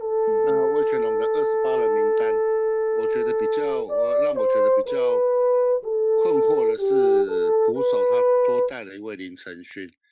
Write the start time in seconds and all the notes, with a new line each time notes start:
0.00 A4
3.88 D5
4.35 C5
4.86 B4
5.83 A4
6.78 G4
7.27 A4
7.74 B4